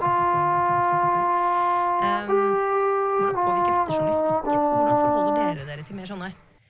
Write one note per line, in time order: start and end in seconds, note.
0.00 2.22 F4
2.28 3.34 G4
3.34 3.87 F4
3.87 4.43 D#4
4.45 5.56 D4